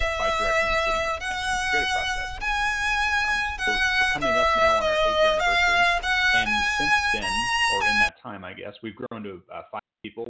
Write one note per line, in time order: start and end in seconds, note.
0.00 1.20 E5
1.20 2.40 F#5
2.40 3.58 G#5
3.58 4.18 F#5
4.21 4.81 E5
4.81 5.39 D#5
5.39 5.99 F5
6.02 6.45 F#5
6.45 7.20 G#5
7.21 7.80 A#5
7.80 8.09 G#5